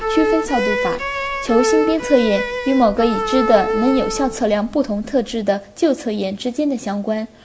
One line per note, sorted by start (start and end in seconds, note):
0.00 0.48 A4
0.48 0.97 B4
0.99 1.47 C#5
1.47 1.97 A4
1.99 2.96 B4
2.96 4.45 A4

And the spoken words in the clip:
区分效度法，求新编测验与某个已知的能有效测量不同特质的旧测验之间的相关，